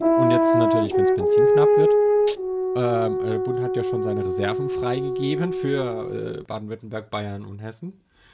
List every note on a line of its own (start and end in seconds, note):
0.00 0.89 E4
0.90 1.19 F#4
1.19 2.36 G#4
2.36 6.45 F#4